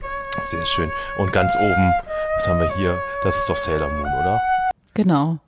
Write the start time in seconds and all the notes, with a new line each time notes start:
0.02 C#5
1.34 F5
2.06 D#5
2.69 C#5
4.04 F#5